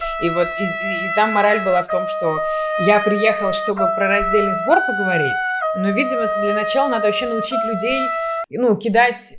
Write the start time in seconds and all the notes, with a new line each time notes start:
0.00 E5
1.88 D#5
3.77 E5
4.70 F#5
5.61 D#5
7.50 E5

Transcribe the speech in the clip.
И вот и, и- там мораль была в том, что я приехала, чтобы про раздельный сбор поговорить, но, видимо, для начала надо вообще научить людей, ну, кидать...